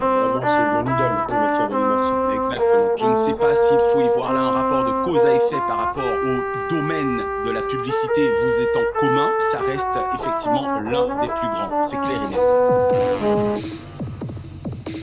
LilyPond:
\new Staff \with { instrumentName = "trombone" } { \time 4/4 \tempo 4 = 141 c'4 d'4 e'4 d'4 | c'2 ais4 a4 | ais2 c'2 | ais4 f'4 g'2~ |
g'2~ g'8 a'8 ais'4~ | ais'4 a'4. g'8 fis'4 | e'8 d'8 cis'8 b8 cis'16 d'16 e'4 d'8 | cis'4 b2 gis4 | }